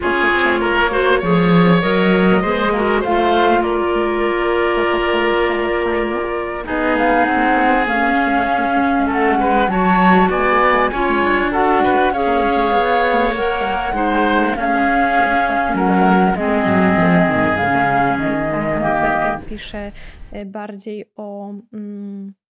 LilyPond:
<<
  \new Staff \with { instrumentName = "flute" } { \time 4/4 \tempo 4 = 99 cis''2. dis''4~ | dis''4 f''4 d''2~ | d''2. dis''8 f''8 | fis''4 f''2 fis''4 |
a''4 gis''2 fis''4 | f''2 fis''2 | f''2 fis''4 dis''4~ | dis''4 f''4 dis''2 | }
  \new Staff \with { instrumentName = "oboe" } { \time 4/4 gis'4 ais'8 c''8 cis''2 | c''8 ais'8 c''4 ais'2~ | ais'2. gis'4~ | gis'2. a'8 b'8 |
cis''4 d''4 cis''4 a'8 b'8 | cis''2. c''4 | gis'2 ais'4 gis'4~ | gis'2. g'4 | }
  \new Staff \with { instrumentName = "clarinet" } { \time 4/4 f'4. fis'8 gis'4 ais'4 | gis'8 fis'8 f'2.~ | f'2. dis'4~ | dis'4 cis'2. |
fis'2 f'4 fis'4 | gis'2 ais'4 dis'4 | cis'2. c'4~ | c'4 cis'4. gis8 ais4 | }
  \new Staff \with { instrumentName = "cello" } { \time 4/4 cis'8 c'8 ais4 f4 fis4 | gis4 a4 ais2~ | ais2. b4 | c'4 cis'2 a8 gis8 |
fis4 b4 cis'8 d'4. | cis'4 b4 ais4 gis4 | cis'2 fis4 gis8 fis8 | f8 dis8 cis4 dis2 | }
>>